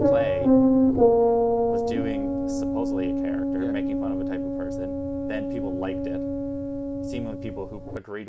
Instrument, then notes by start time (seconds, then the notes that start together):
tuba
0.00 C#4
0.44 C4
0.97 A#3
1.94 C#4